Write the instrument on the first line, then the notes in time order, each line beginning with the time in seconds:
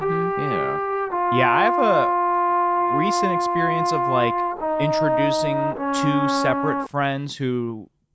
trombone
0.00 G4
1.10 F4
4.59 D#4
5.76 C#4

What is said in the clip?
Yeah. Yeah, I have a recent experience of like introducing two separate friends who